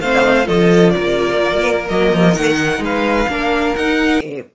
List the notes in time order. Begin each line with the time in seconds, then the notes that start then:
0.00 A3 C4 C5 F5
0.44 F3 F4 A4 D#5
0.90 A#4 D5
0.96 A#3
1.88 F#3 A#3 D#5
2.12 F3
2.33 D#3 D#4 F#5
2.79 G#3 B4 F5
3.27 A#3 D4 A#4
3.75 D#4 F#5